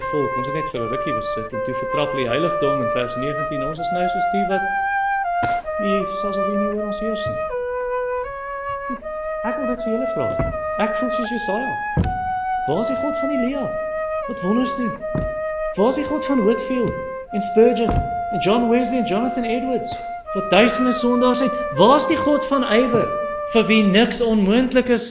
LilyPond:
\new Staff \with { instrumentName = "flute" } { \time 4/4 \tempo 4 = 80 c''4 d''4 c''4 d''4 | dis''4 f''4 g''4 f''8 dis''8 | d''4 dis''4 b'4 cis''4 | dis''4 e''4 dis''4 gis''4 |
fis''4 e''4 dis''4 cis''4 | dis''4 c''2 f''4~ | f''2. dis''4 | d''4 c''4 d''2 | }